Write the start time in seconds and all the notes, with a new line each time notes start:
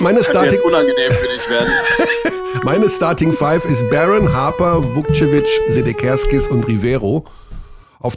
0.00 B4
1.36 A#4
2.28 F#4
3.21 B4
5.01 A4
5.91 G#4